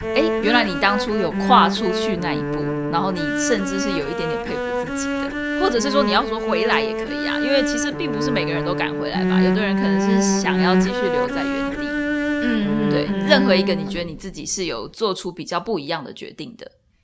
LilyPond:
\new Staff \with { instrumentName = "cello" } { \time 4/4 \tempo 4 = 138 a4 d'8 cis'8 b8 a8 g4 | a4 d2~ d16 d'8.~ | d'16 cis'4 ais4 b4 cis'8.~ | cis'16 d'4 gis4 a4.~ a16~ |
a16 d'2 d4.~ d16~ | d4 fis4 g2 | fis4 b4 cis'4 d'4~ | d'4 d4 g2 | }